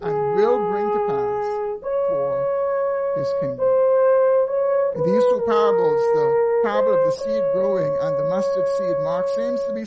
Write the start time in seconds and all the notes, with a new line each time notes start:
0.01 G#4
1.82 C#5
3.58 C5
4.47 C#5
4.95 B4
5.38 A#4
6.71 C5
7.18 C#5